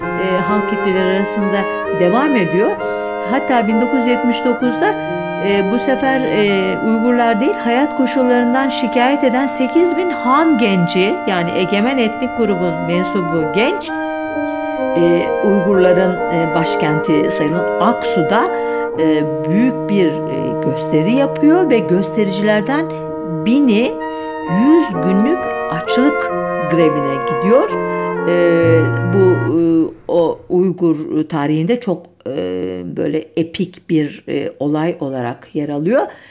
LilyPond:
<<
  \new Staff \with { instrumentName = "trumpet" } { \time 4/4 \tempo 4 = 65 c''4. cis''8 dis''4 f''4~ | f''4 g''2 f''4~ | f''1~ | f''2. g''4~ |
g''4 f''4. dis''8 f''4~ | f''8 g''2.~ g''8~ | g''2 ais''4 dis''4 | f''8 dis''8 cis''4 c''8 ais'4. | }
  \new Staff \with { instrumentName = "horn" } { \time 4/4 gis'2 ais'4 c''4 | ais'1~ | ais'1~ | ais'1 |
c''4. ais'4. c''8 ais'8~ | ais'1~ | ais'2. a'8 ais'8 | c''4. ais'8 a'4 f'4 | }
  \new Staff \with { instrumentName = "trombone" } { \time 4/4 f'4 dis'2. | d'4 dis'2 d'4~ | d'1~ | d'4. dis'8 f'8 d'8 dis'4~ |
dis'4. d'4 dis'4. | d'8 dis'2.~ dis'8~ | dis'2~ dis'8 f'8 fis'4 | f'2 dis'8 cis'4. | }
  \new Staff \with { instrumentName = "tuba" } { \time 4/4 f8 g8 gis4 g4 gis4 | ais4 dis8 f8 g8 dis8 ais4~ | ais1~ | ais4. c'8 d'8 ais8 dis'8 d'8 |
c'8 ais8 gis8 ais8 gis8 g8 gis8 ais8~ | ais8 dis2.~ dis8~ | dis4 dis'4. cis'8 c'8 ais8 | a8 f8 ais4 f4 ais,4 | }
>>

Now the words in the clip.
e, halk kitleleri arasında devam ediyor. Hatta 1979'da e, bu sefer Uygurlar değil hayat koşullarından şikayet eden 8 bin Han genci yani egemen etnik grubun mensubu genç Uygurların başkenti sayılan Aksu'da büyük bir gösteri yapıyor ve göstericilerden bini 100 günlük açlık grevine gidiyor. E, bu e, o Uygur tarihinde çok e, böyle epik bir e, olay olarak yer alıyor.